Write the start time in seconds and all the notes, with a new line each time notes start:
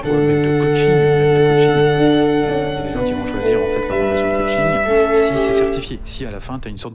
0.00 D3 D4 A4 F#5
1.97 D4
2.47 C#4
2.93 B3 B4
3.40 A3
3.89 G3 E5
4.84 A3 C#4 A4
5.33 G4